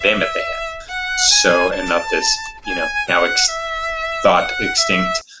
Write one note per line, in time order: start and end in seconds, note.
0.00 0.85 E5
0.88 1.30 F#5
1.30 1.71 G#5
1.71 2.58 A5
2.64 3.07 G#5
3.07 3.47 F#5
3.47 4.34 E5
4.36 4.77 F#5
4.77 5.21 E5